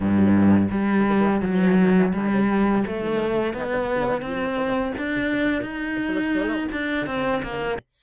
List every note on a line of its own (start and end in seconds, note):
0.00 0.68 G2
0.71 1.41 G3
1.41 2.12 F#3
2.13 2.84 G3
2.86 3.53 A3
3.53 4.21 B3
4.21 4.92 C4
4.98 5.61 D4
5.61 6.67 D#4
6.72 7.06 D4
7.06 7.41 C4
7.42 7.78 A#3